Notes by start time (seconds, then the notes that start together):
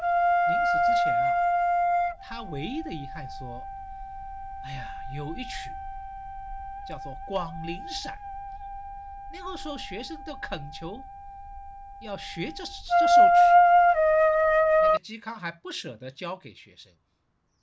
0.00 F5
2.12 G5
12.88 F5
13.94 D#5